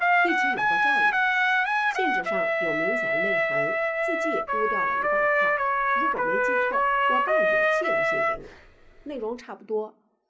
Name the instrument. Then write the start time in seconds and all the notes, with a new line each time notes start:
trumpet
0.00 F5
0.27 F#5
0.56 G#5
1.12 F#5
1.65 G#5
1.94 F#5
2.25 E5
4.47 C#5
5.03 D5
5.57 C#5
6.17 B4
6.71 C#5
7.27 D#5
7.83 E5